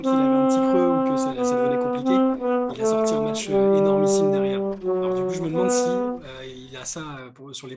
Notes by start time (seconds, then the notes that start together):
0.00 C4
1.34 B3
2.02 C4
2.38 B3
2.75 A3
3.41 G3
4.77 F#3
5.50 B3